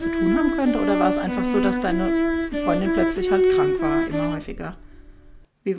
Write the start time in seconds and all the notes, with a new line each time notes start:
0.00 E4
0.63 D4
1.27 B3
1.87 E4
2.51 D4
2.83 E4
3.15 F#4
3.78 E4
4.11 D4